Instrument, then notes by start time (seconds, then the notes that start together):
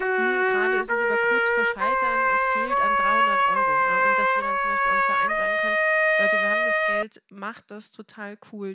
trumpet
0.00 F#4
0.88 A#4
1.80 C5
2.68 C#5
3.55 C5
4.41 C#5
5.28 D#5